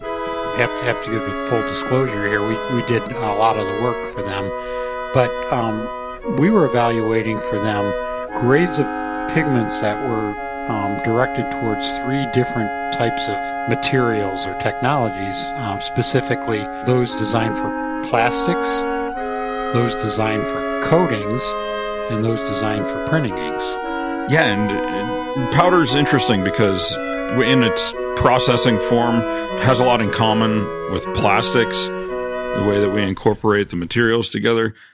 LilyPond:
<<
  \new Staff \with { instrumentName = "flute" } { \time 4/4 \tempo 4 = 58 e''1 | dis''2 cis''4 dis''4 | fis''2 f''2~ | f''1 |
fis''8 gis''4 fis''2 e''8~ | e''8 dis''4 e''4 fis''4.~ | fis''8 gis''8 fis''8 e''4. dis''4 | e''8 dis''8 cis''2 dis''4 | }
  \new Staff \with { instrumentName = "oboe" } { \time 4/4 b'4 cis''4 b'4 cis''4 | b'2 cis''4 b'4 | gis'1~ | gis'1~ |
gis'4. cis''4 dis''4 cis''8~ | cis''8 c''4 cis''8 b'8 ais'4 b'8~ | b'2 e''16 cis''8. b'4~ | b'2 ais'4 b'4 | }
  \new Staff \with { instrumentName = "clarinet" } { \time 4/4 gis'2. fis'4~ | fis'1 | dis'2 cis'2~ | cis'1~ |
cis'8 dis'4 cis'4 gis'4.~ | gis'2~ gis'8 fis'8 e'8 dis'8~ | dis'8 e'8 fis'8 gis'8 b'8 ais'8 fis'4 | e'8 fis'8 gis'4 fis'2 | }
  \new Staff \with { instrumentName = "bassoon" } { \time 4/4 e'8 dis'8 cis'4 gis4 ais4 | b2 ais4 b4 | c'2 cis'2 | cis2.~ cis8 cis'8~ |
cis'8 c'4 ais4 c'4 cis'8~ | cis'8 gis4 cis'4 dis'8 cis'8 b8~ | b8 cis'8 dis'8 e'8 cis'8 ais8 b8 ais8 | gis8 fis8 e4 fis4 b,4 | }
>>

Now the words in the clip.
have to have to give a full disclosure here. We we did a lot of the work for them, but um, we were evaluating for them grades of pigments that were um, directed towards three different types of materials or technologies, uh, specifically those designed for plastics, those designed for coatings, and those designed for printing inks. Yeah, and uh, powder is interesting because in its processing form has a lot in common with plastics, the way that we incorporate the materials together,